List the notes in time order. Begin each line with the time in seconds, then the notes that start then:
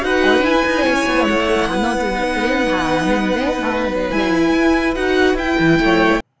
0.00 D#4 F#4 B4 F#5
0.44 E4 G#5
0.65 D#4
0.84 C#4 C#5
1.06 B3
1.24 A3 F#5
1.69 B3 B4
2.12 D#4
4.10 E4 G#5
4.94 D#4 F#4 F#5
5.34 E4 G5
5.59 E3
5.79 A3 C#5